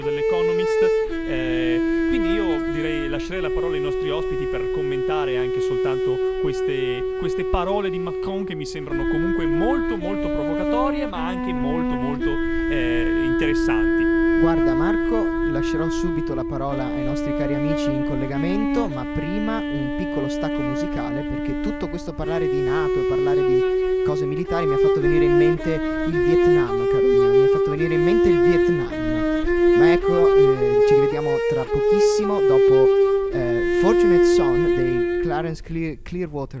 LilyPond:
\new Staff \with { instrumentName = "viola" } { \time 4/4 \tempo 4 = 54 a'4 e'2 fis'4~ | fis'1 | e'4 d'4 b4 e'4~ | e'2. d'4~ |
d'8 cis'8 d'2. | fis'2 g'8 f'8 dis'8 f'8 | g'4 f'4 dis'8 f'8 g'8 gis'8 | ais'8 gis'8 g'4 f'2 | }